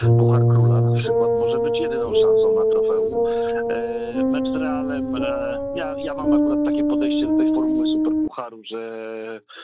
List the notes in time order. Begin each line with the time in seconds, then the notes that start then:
0.01 A#2
1.03 A#3
2.07 A3
3.11 A#3
4.13 C4
5.18 C#4
6.23 D4
7.22 D#4